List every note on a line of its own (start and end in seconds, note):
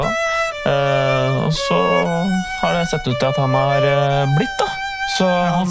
0.02 0.51 E5
0.51 1.54 D5
1.56 2.05 C#5
2.05 3.07 F#5
3.10 4.09 D5
4.09 5.63 G5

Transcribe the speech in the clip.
òg. Og så har det sett ut til at han har eh, blitt, da. Så Men han